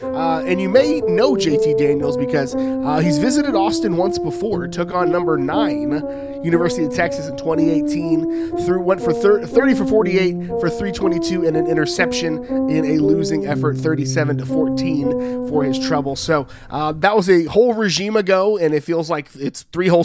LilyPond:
\new Staff \with { instrumentName = "tuba" } { \time 4/4 \tempo 4 = 120 c'4. b8 a8 g8 a4 | b4 c'4 d'4 e'4 | f'4 f4 f'4 d'4 | cis'4 b4 cis'4 d'4 |
e'4 f'4 ais4 c'4 | f4 ais4 e'4 f'4 | b4 c'4 g4 c4~ | c4 c'4 b4 c'4 | }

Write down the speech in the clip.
Uh, and you may know JT Daniels because uh, he's visited Austin once before, took on number nine University of Texas in 2018. Through went for 30 for 48 for 322 and an interception in a losing effort, 37 to 14 for his trouble. So uh, that was a whole regime ago, and it feels like it's three whole